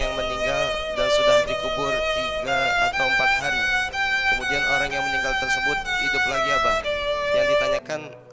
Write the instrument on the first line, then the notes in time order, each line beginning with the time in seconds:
violin
0.00 D#5
0.96 D5
1.47 D#5
2.46 F5
2.92 G5
3.41 F#5
3.92 G5
4.40 F#5
4.90 G5
5.84 F#5
6.33 E5
6.84 D5